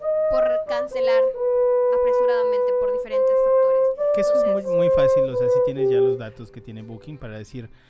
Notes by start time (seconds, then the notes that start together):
0.00 D#5
0.67 D5
0.91 C5
1.34 B4
3.09 C5
3.97 D5
4.64 C5
5.30 B4
5.76 G4